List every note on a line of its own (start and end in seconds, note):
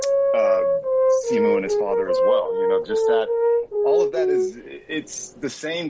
0.00 0.82 C#5
0.82 1.23 C5
1.23 1.64 A#4
1.65 1.86 G#4
1.88 2.06 A#4
2.06 2.45 C5
2.45 2.85 A#4
2.88 3.26 A4
3.26 3.66 A#4
3.71 4.12 G#4
4.13 4.54 F#4